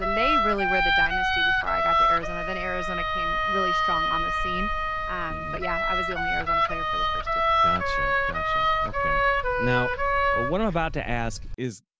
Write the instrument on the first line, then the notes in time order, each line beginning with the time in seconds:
oboe
0.00 E5
0.58 G5
1.09 F#5
1.65 E5
2.22 D#5
5.60 E5
6.15 F#5
6.46 E5
6.68 D#5
7.25 E5
7.79 C#5
8.33 D#5
8.92 C#5
9.43 B4
9.97 C#5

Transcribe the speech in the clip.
And they really were the dynasty before I got to Arizona. Then Arizona came really strong on the scene. Um, mm-hmm. But yeah, I was the only Arizona player for the first two. Gotcha. Gotcha. Okay. Now, uh, what I'm about to ask is